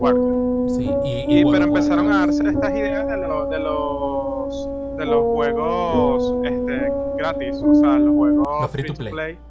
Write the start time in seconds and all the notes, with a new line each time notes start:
0.00 B3
0.85 C#4
1.25 D4
2.54 C#4
5.06 A#3
5.92 B3
6.76 C#4
7.61 D4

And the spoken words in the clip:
Warcraft. Sí, y, y Y, World pero empezaron a darse estas ideas de, lo- de los de los juegos este, gratis, o sea, los juegos Los free to play.